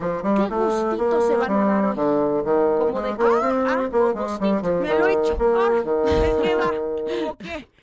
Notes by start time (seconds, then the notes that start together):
0.00 F3
0.22 G3
0.49 A3
0.97 A#3
1.47 G3
1.95 D3
2.44 D#3
2.93 G#3
3.17 A#3
3.41 C4
3.92 A#3
4.14 G#3
4.39 G3
4.61 F3
4.86 D#3
5.38 A#3
5.83 D#3